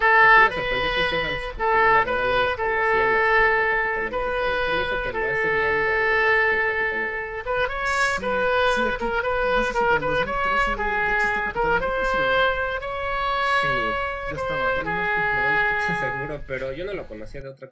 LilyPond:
\new Staff \with { instrumentName = "oboe" } { \time 4/4 \tempo 4 = 117 a'4 b'2 a'4 | b'4 a'2. | b'2 a'2~ | a'2~ a'8 b'8 cis''4 |
b'4. ais'8 b'4 ais'8 b'8 | cis''4 gis'4. ais'8 c''4~ | c''4 cis''2. | c''4 gis'2. | }